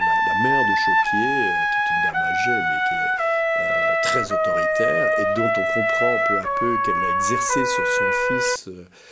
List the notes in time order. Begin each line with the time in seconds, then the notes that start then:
0.00 A5
1.04 G#5
2.13 F#5
3.18 E5
4.30 D#5
5.35 E5
6.43 C#5
7.49 B4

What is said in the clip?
La, mère de Choquier, qui est une dame âgée, mais qui est très autoritaire et dont on comprend peu à peu qu'elle a exercé sur son fils